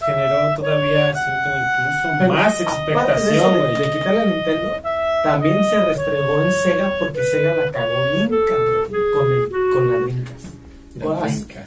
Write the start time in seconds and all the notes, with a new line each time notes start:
0.00 E5
0.61 C#5
1.14 F#5
2.33 D#5
4.83 E5
5.39 D#5
5.96 C#5
7.14 B4
7.73 C#5
8.29 A4
8.90 G#4
9.50 F#4